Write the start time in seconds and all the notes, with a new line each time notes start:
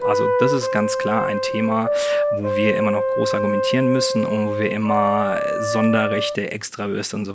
0.00 B4
0.60 C5
1.83 D5
2.42 C5
4.85 D5